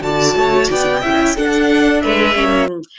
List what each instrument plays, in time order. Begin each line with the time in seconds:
0.00 cello D3, viola F#4, violin D5 A5
0.34 cello A3, violin C#5
0.69 cello B3, violin D5 G5
1.01 cello C#4, viola E4, violin E5
1.35 viola D4, cello D4, violin A4 F#5
2.01 cello G#3, violin B4 E5
2.35 cello A#3, viola C#4, violin C#5